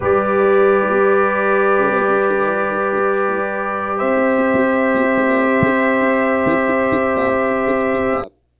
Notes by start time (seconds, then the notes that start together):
0.00 G3 G4 B4 D5
3.97 C4 C5 E5